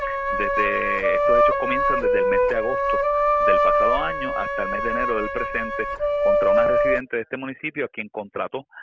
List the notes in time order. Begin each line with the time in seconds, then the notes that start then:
0.00 C#5
1.02 D5
1.50 C#5
2.01 B4
2.52 C#5
3.02 D5
3.97 C#5
5.98 D5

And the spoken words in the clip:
Desde estos hechos comienzan desde el mes de agosto del pasado año hasta el mes de enero del presente contra una residente de este municipio a quien contrató